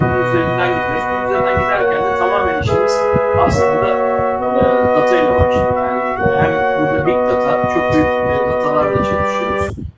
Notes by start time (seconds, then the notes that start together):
0.00 B2 F#4 B4 D#5
0.91 B3
1.33 E5
1.76 A#3 C#5 F#5
2.66 G#3 G#4 B4 E5
3.50 A#3 C#5
3.57 F#4
4.38 B3 B4 D#5
5.75 E5
6.16 A#3 C#5 F#5
7.05 B3 B4 D#5
8.80 G3 G4 D5